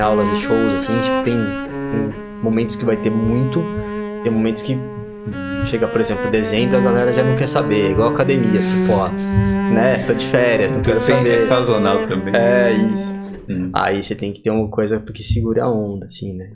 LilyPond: \new Staff \with { instrumentName = "cello" } { \time 4/4 \tempo 4 = 144 gis4 cis'4 c'4 cis'4 | cis4 gis2.~ | gis1~ | gis8. cis'4 ais4 b8 a8 g16~ |
g8. a4 d2 fis16~ | fis4.~ fis16 g2~ g16 | c2 b4 c'4 | a4 g2. | }